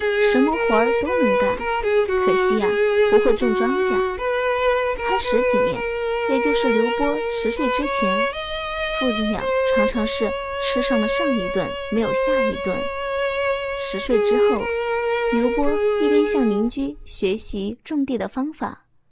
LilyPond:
\new Staff \with { instrumentName = "violin" } { \time 4/4 \tempo 4 = 115 gis'4 ais'4 b'4 ais'8 gis'8 | fis'4 gis'4. fis'4. | b'4. ais'8 b'4 ais'4~ | ais'2~ ais'8 b'8 cis''4 |
dis''2 c''4 cis''4~ | cis''2. c''4 | cis''2. gis'4 | ais'2 gis'2 | }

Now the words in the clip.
什么活儿都能干，可惜呀，不会种庄稼。开始几年，也就是刘波十岁之前，父子俩常常是吃上了上一顿，没有下一顿。十岁之后，刘波一边向邻居学习种地的方法，